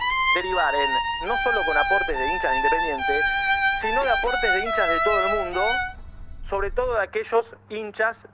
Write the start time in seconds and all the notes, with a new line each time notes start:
0.00 B5
0.10 C6
0.39 A#5
1.26 G5
2.14 A5
2.97 G5
3.82 A5
4.04 G5
4.27 F#5
4.65 E5
5.52 F#5